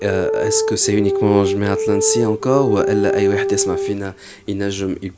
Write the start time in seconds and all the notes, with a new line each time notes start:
0.00 A4
0.81 G4
1.62 A4
2.40 G4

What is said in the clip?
euh, est-ce que c'est uniquement جماعة l'ENSIT encore ولا أي واحد يسمع فينا ينجم il